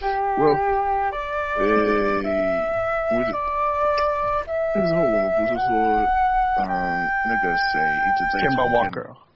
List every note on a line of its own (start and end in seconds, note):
0.01 1.11 G4
1.11 2.22 D5
2.23 3.32 E5
3.32 4.43 D5
4.46 5.55 E5
5.55 6.66 F#5
6.67 8.89 G5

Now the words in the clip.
我。呃，我那个时候我们不是说，嗯，那个谁一直在 Kemba Walker，